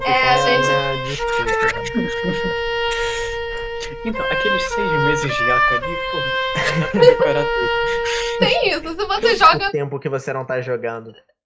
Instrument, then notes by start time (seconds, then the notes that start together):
oboe
0.00 C5
1.17 A#4
1.45 A4
1.72 A#4
4.13 C5
4.70 A#4
5.28 D5
5.81 C5
6.95 A#4